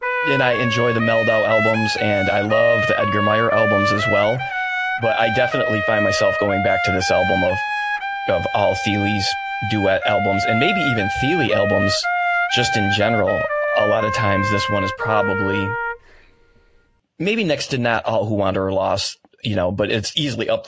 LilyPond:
\new Staff \with { instrumentName = "trumpet" } { \time 4/4 \tempo 4 = 120 b'4 cis''4 dis''4 e''8 gis''8 | fis''4 dis''4 cis''4 d''4 | e''8 fis''16 g''16 fis''4 g''4 dis''4~ | dis''4 f''4 g''4 gis''4 |
g''1 | f''2 g''4 dis''4 | f''4 g''4 f''8 dis''8 d''4 | c''2 ais'2 | }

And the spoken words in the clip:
and I enjoy the Mehldau albums and I love the Edgar Meyer albums as well. But I definitely find myself going back to this album of of all Thile's duet albums and maybe even Thile albums just in general. A lot of times this one is probably maybe next to not all who wander are lost, you know, but it's easily up